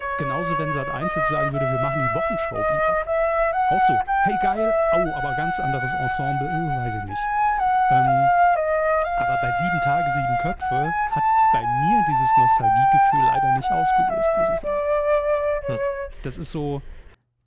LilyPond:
\new Staff \with { instrumentName = "flute" } { \time 4/4 \tempo 4 = 119 cis''2 dis''4 e''4~ | e''4 dis''4 e''4 fis''4 | g''8 fis''8 e''4 fis''2~ | fis''2 gis''4 fis''4 |
f''4 dis''4 f''2~ | f''4 fis''8 gis''8 a''4 gis''4 | a''4 g''4 a''8 g''8 fis''4 | e''4 d''2 cis''4 | }